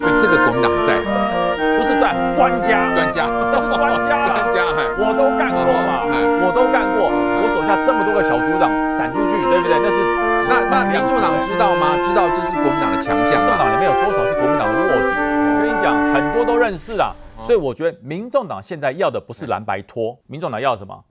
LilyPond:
<<
  \new Staff \with { instrumentName = "flute" } { \time 4/4 \tempo 4 = 115 ais'8 c''8 d''4 dis''8 d''8 g''4 | f''4. dis''8 d''2~ | d''4 dis''8 f''2~ f''8~ | f''2~ f''8 g''4.~ |
g''4. ais''2 f''8 | g''2 a''2~ | a''4 f''4 g''4 d''4 | c''8 b'8 a'2. | }
  \new Staff \with { instrumentName = "oboe" } { \time 4/4 f'4 ais'2.~ | ais'4 a'4 f'2~ | f'2~ f'8 a'4 ais'8~ | ais'1~ |
ais'2 c''8 d''4.~ | d''4 c''2. | e''4 d''4. c''8 b'8 a'8 | g'2 fis'2 | }
  \new Staff \with { instrumentName = "clarinet" } { \time 4/4 d'8 dis'8 f'4 ais4 dis'8 d'8 | c'8 ais8 c'4 ais2~ | ais4. c'2 d'8~ | d'8 dis'4 f'4 dis'4.~ |
dis'4. f'2~ f'8~ | f'4 e'4 f'2 | e'4 a'4 g'4. d'8 | e'8 g'8 d'2. | }
  \new Staff \with { instrumentName = "bassoon" } { \time 4/4 ais,4 ais8 a8 g8 f8 dis4 | f2 ais,2~ | ais,8 ais4 a4 f4 ais8~ | ais8 c'4 d'4 dis'4 dis8~ |
dis8 dis'4 d'8 c'8 ais4 a8 | ais8 g8 c'4 f4 f'8 e'8 | d'8 cis'8 d'4 e'8 f'8 g'8 fis'8 | e'8 c'8 d'2. | }
>>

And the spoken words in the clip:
所以这个国民党很在行。不是在行，专家，专家， 那是专家， 专家，我都干过嘛，我都干过，我手下这么多个小组长散出去，对不对？那是那那民众党知道吗？知道这是国民党的强项吗？民众党里面有多少是国民党的卧底啊？我跟你讲，很多都认识啊。所以我觉得民众党现在要的不是蓝白拖，民众党要什么？